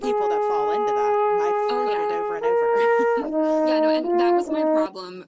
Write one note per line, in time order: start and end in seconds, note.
0.01 2.41 G#4
2.41 3.22 A#4
3.24 4.03 D#4
4.03 4.43 F4
4.46 4.86 D#4